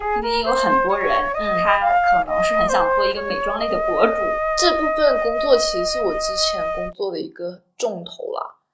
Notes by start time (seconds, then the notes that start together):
0.00 G#4
0.22 A#4
0.45 C5
0.89 C#5
1.34 D#5
1.80 F5
2.27 D#5
2.68 C5
3.15 C#5
3.58 D#5